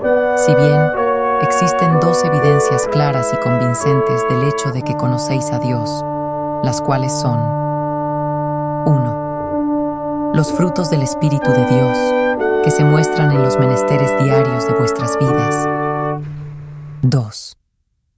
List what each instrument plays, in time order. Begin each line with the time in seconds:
0.00 trombone B3, tuba B3, horn D5, trumpet F#5
0.92 tuba A#3, trombone F#4, horn C#5, trumpet C#5
1.90 tuba B3, horn B4, trumpet D5
2.40 tuba A3
2.84 tuba G#3, trombone E4, trumpet E5
3.80 tuba A3, horn A4, trumpet C#5
4.74 tuba D3, trombone D4, trumpet F#5
9.50 tuba D4
10.49 tuba C#4
11.40 tuba B3, horn B4, trumpet G5
12.37 tuba A3, horn F#4, trumpet F#5
13.31 tuba G3, horn B4, trumpet E5
14.27 tuba A3, trombone C#4, horn A4
14.99 trumpet D5
15.24 tuba D3, trombone F#4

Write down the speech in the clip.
Si bien existen dos evidencias claras y convincentes del hecho de que conocéis a Dios, las cuales son 1. Los frutos del Espíritu de Dios, que se muestran en los menesteres diarios de vuestras vidas. 2.